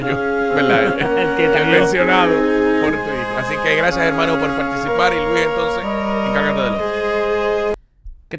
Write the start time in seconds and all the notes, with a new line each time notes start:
0.00 C#4 G#4 F5
0.48 C4
0.99 A#3 A#4 F#5
1.94 C4 D#4 G#4 G#5
2.88 G#3 G#4 C5
3.86 C#4 C#5 F5
4.86 A#3 A#4
5.81 G3 D#5
6.75 G#3 G#4 C5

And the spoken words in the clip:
yo, ¿verdad? El, El que te el dio. mencionado por tu hija. Así que gracias, hermano, por participar. Y Luis, entonces, encárgate del otro. ¿Qué